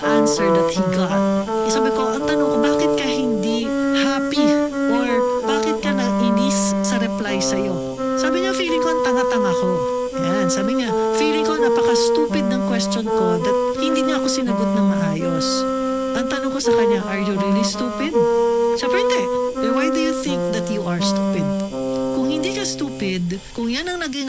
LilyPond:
\new Staff \with { instrumentName = "bassoon" } { \time 4/4 \tempo 4 = 83 d8 e8 fis8 g8 a4 d4~ | d4 cis'4 d'8 cis'8 b8 a8 | g2 c4 c'4 | b2 c'4 a4 |
ais4 g4 a8 b8 c'4 | g4 c'2 ais8 gis8 | g8 gis8 ais4 b4 c'4 | f4 g4 c2 | }